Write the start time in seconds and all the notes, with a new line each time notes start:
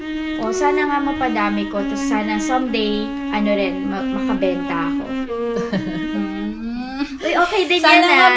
0.00 D#4
0.43 F#4
0.86 D#4
1.75 C#4
2.20 D#4
2.66 C#4
3.96 C4
4.38 C#4
5.05 C4
5.27 A#3
5.73 D#4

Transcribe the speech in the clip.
O, sana nga mapadami ko. Tapos sana someday, ano rin, ma- makabenta ako. Mm. Uy, okay din Sana yan nga ah.